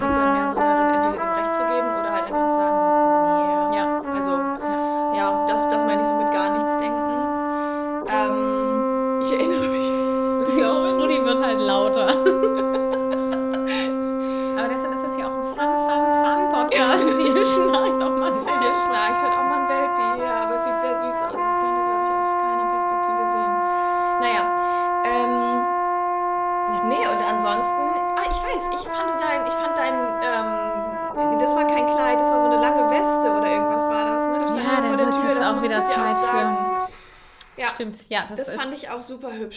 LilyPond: \new Staff \with { instrumentName = "trombone" } { \time 4/4 \tempo 4 = 52 cis'8 d'8 e'4 d'4. cis'8 | d'2. c'4~ | c'1~ | c'4. d'4 c'4. |
f'4. e'4 f'4.~ | f'1~ | f'4 e'2 d'4~ | d'2 cis'4 fis'4 | }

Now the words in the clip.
liegt dann mehr so darin, entweder dem Recht zu geben oder halt einfach zu sagen, nee. Ja. Also, Ja. ja, das, das meine ich so mit gar nichts denken. Ähm, ich erinnere mich. Trudi wird halt lauter. Aber deshalb ist das hier auch ein Fun, Fun, Fun-Podcast. Hier schnarcht auch mal ein Hier Welsch. schnarcht halt auch mal ein Welpi hier, aber es sieht sehr süß aus. Das könnt ihr, glaube ich, aus keiner Perspektive sehen. Naja, ähm, Ja. nee, und ansonsten, ah, ich weiß, ich fand dein, ich fand dein, ähm, das war kein Kleid, das war so eine lange Weste oder irgendwas war das, ne? Das stand Ja, vor der Tür, jetzt das auch wieder ich dir Zeit auch sagen. Ja, Stimmt, ja, das, das, fand ich auch super hübsch.